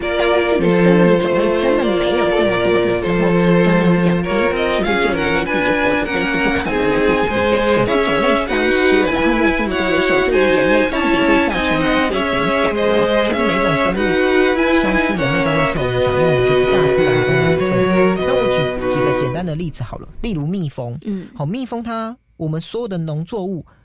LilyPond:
<<
  \new Staff \with { instrumentName = "violin" } { \time 4/4 \tempo 4 = 99 d''4 c''2 d''4~ | d''4 c''2 cis''8 dis''8 | f''8 fis''8 gis''4 fis''4 gis''4~ | gis''4 e''4 fis''4 gis''4 |
fis''4 gis''4 a''4 gis''8 fis''8 | e''4 dis''4 e''4 fis''4 | gis''4 fis''8 e''8 dis''2 | fis''4 cis''4 dis''4 b'4 | }
  \new Staff \with { instrumentName = "violin" } { \time 4/4 ais'4 a'4 c''4. ais'16 a'16 | ais'4 a'2 ais'4 | gis'8 ais'8 b'4 ais'4 gis'4 | c''4 cis''4 b'2 |
cis''4 c''4 cis''4 dis''4 | cis''4 c''4 cis''4 b'4~ | b'4 cis''4 b'2~ | b'4. ais'8 b'4 fis'4 | }
  \new Staff \with { instrumentName = "viola" } { \time 4/4 f'1~ | f'1~ | f'2 cis'4 dis'4 | gis'2 fis'4 e'4 |
fis'2 e'4 dis'4 | gis'2. fis'4 | e'8 dis'8 cis'4 fis'2~ | fis'2. dis'4 | }
  \new Staff \with { instrumentName = "cello" } { \time 4/4 ais4 f4 a4 ais4 | ais,4 f2 ais8 c'8 | cis'4 d'4 ais4 c'4 | gis4 cis'4 dis'4 e'4~ |
e'4 dis'4 cis'4 c'4 | cis'4 gis4 cis'4 dis'4 | e'4 ais4 b4 b,8 cis8 | dis8 e8 fis4 b,2 | }
>>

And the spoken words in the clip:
当这个生物的种类真的没有这么多的时候，刚刚有讲，哎，其实只有人类自己活着，这个是不可能的事情，对不对？对那种类消失了，然后没有这么多的时候，对于人类到底会造成哪些影响呢？其实每种生物消失，人类都会受影响，因为我们就是大自然中的一份子。那我举几个简单的例子好了，例如蜜蜂，嗯，好，蜜蜂它我们所有的农作物。